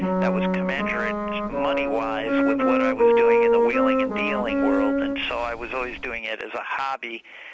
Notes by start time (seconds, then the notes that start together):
0.00 F#3
0.77 G#3
1.50 C#3
2.24 C#4
2.57 C4
2.97 A#3
3.71 C4
4.08 G#3
4.44 C#4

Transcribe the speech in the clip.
that was commensurate money wise with what I was doing in the wheeling and dealing world. And so I was always doing it as a hobby.